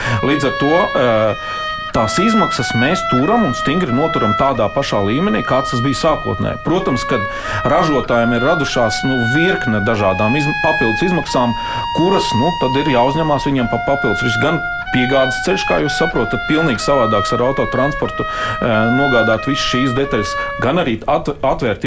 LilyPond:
\new Staff \with { instrumentName = "oboe" } { \time 4/4 \tempo 4 = 93 cis''2 dis''4 e''4 | fis''8 e''8 dis''4 e''4 dis''4~ | dis''2~ dis''8 cis''4 dis''8~ | dis''8 f''4 fis''2 gis''8~ |
gis''4. ais''2~ ais''8~ | ais''4 f''2 fis''4 | gis''8 fis''8 f''4 dis''4 cis''4 | dis''4 f''4 dis''4 cis''4 | }